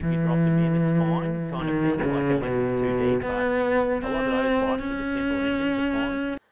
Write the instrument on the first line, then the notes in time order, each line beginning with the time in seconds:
cello
0.01 E3
1.59 D#3
2.03 C#3
2.41 B2
3.21 B3
4.01 C4
4.79 C#4